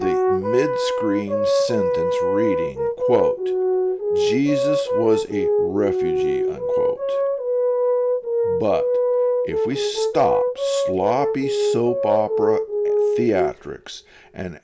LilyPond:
\new Staff \with { instrumentName = "horn" } { \time 4/4 \tempo 4 = 142 fis'4 b'2 cis''4 | b'2~ b'8 ais'8 b'4 | fis'4. gis'4 cis''4 b'8 | a'8 gis'4 fis'2 b'8~ |
b'8 cis''4 b'2 ais'8~ | ais'8 b'2 a'8 gis'8 a'8 | b'4 cis''4 b'8 a'8 gis'4 | cis''4 a'4 gis'4. fis'8 | }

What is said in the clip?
the mid screen sentence reading, quote, Jesus was a refugee, unquote. But if we stop sloppy soap opera theatrics and